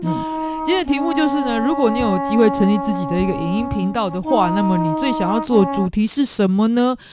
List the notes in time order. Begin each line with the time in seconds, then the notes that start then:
0.00 D#4
0.81 C#4
4.20 D#4
5.45 C#4